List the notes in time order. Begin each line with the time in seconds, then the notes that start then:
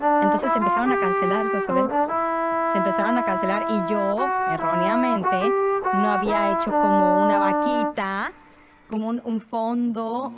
0.00 D4
0.42 E4
0.61 F4
0.85 G4
1.68 C4
1.89 D4
2.08 E4
4.17 F#4
4.58 E4
5.23 F#4
5.40 G4
5.84 F#4
6.27 E4
6.69 D4